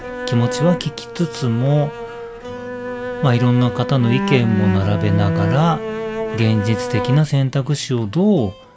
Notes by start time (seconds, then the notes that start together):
0.00 B3
0.82 A#3
2.41 B3
4.00 G3
4.40 F#3
4.80 E3
5.60 A3
6.42 B3